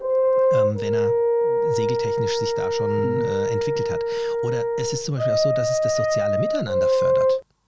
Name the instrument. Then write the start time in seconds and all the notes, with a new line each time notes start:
horn
0.00 C5
0.74 A#4
5.16 D#5
6.66 C5